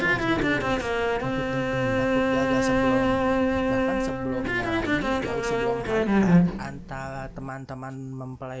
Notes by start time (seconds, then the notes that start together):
0.00 F4
0.19 E4
0.41 D4
0.61 C4
0.80 A#3
1.20 C4
4.47 F4
4.63 E4
4.85 D4
5.02 C4
5.24 A#3
5.86 A3
6.06 G3
6.26 F3